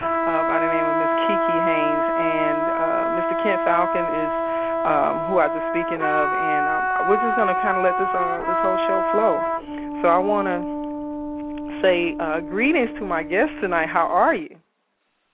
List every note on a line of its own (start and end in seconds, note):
0.01 5.99 E4
5.99 8.39 F#4
8.41 9.60 E4
9.60 14.39 D4